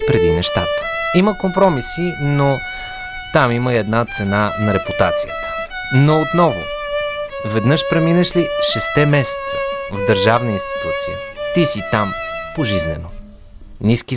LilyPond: \new Staff \with { instrumentName = "violin" } { \time 4/4 \tempo 4 = 148 a'4 d''4 e''4 fis''4~ | fis''1~ | fis''2 g''8 fis''8 e''4 | d''4 e''4 fis''4 e''4 |
d''2 cis''2~ | cis''8 d''4 e''4 cis''4.~ | cis''8 b'4 cis''2~ cis''8 | d''4 e''2 d''4 | }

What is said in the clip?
преди нещата. Има компромиси, но там има една цена на репутацията. Но отново, веднъж преминеш ли 6 месеца в държавна институция, ти си там пожизнено. Ниски